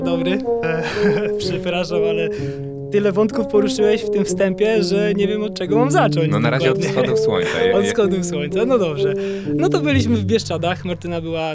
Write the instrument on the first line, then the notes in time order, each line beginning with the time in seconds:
tuba
0.00 C4
0.44 A#3
0.93 G#3
1.42 F#3
1.89 G#3
2.38 C#3
3.30 C#4
3.53 C4
3.78 A#3
4.01 G#3
4.28 F#3
4.74 F3
5.20 F#3
5.66 D3
6.60 G3
7.08 A3
7.56 A#3
8.01 F3
8.50 F#3
8.96 G3
9.44 D3
9.91 G2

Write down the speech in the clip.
dobry. E, przepraszam, ale tyle wątków poruszyłeś w tym wstępie, że nie wiem od czego mam zacząć. No na razie od wschodów słońca. Je- Od je- wschodów słońca, no dobrze. No to byliśmy w Bieszczadach. Martyna była